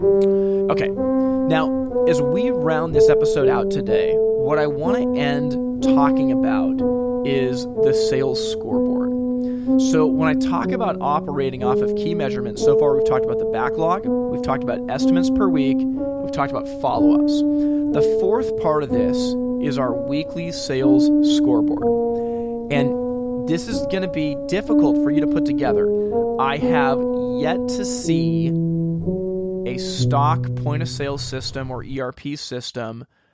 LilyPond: \new Staff \with { instrumentName = "tuba" } { \time 4/4 \tempo 4 = 62 g4 c'4 b4 a8 g8 | a4 b4 c'4 b4 | a4 b4 c'4 fis4 | gis4 a4. b4 c'8~ |
c'8 cis'4 d'4 a4 b8~ | b8 cis'4 d'4 ais4 b8~ | b8 cis'4 d'4 gis8 ais8 b8~ | b4 e4 fis4 b,4 | }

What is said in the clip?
Okay, now as we round this episode out today, what I want to end talking about is the sales scoreboard. So, when I talk about operating off of key measurements, so far we've talked about the backlog, we've talked about estimates per week, we've talked about follow ups. The fourth part of this is our weekly sales scoreboard. And this is going to be difficult for you to put together. I have yet to see a stock point of sale system or ERP system